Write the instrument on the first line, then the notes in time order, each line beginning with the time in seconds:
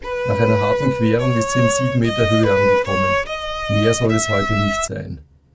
violin
0.03 B4
1.19 C#5
2.04 D#5
2.43 B4
2.84 C#5
3.26 D#5
4.09 E5